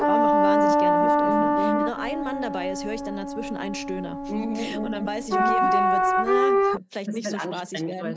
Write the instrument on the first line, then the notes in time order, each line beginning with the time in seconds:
trombone
0.00 D4
1.92 C#4
5.30 F#4
6.26 G4